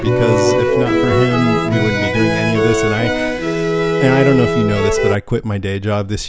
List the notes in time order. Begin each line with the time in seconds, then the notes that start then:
0.00 B2 D4 F#4 B4
0.44 B3
0.65 A3 C#4
0.85 G#3 B3 E4 E5
1.08 F#3 F#4
1.30 E3 E4 G#4
1.70 B2 B4 F#5
1.92 D#4
2.10 E3 E4 G#5
2.54 A3 C#5 F#5
2.94 B3 D#4 B4
3.38 E3 G#4 E5
4.75 A3 A4 C#5
4.94 G4 B4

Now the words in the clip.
because if not for him, we wouldn't be doing any of this. And I, and I don't know if you know this, but I quit my day job this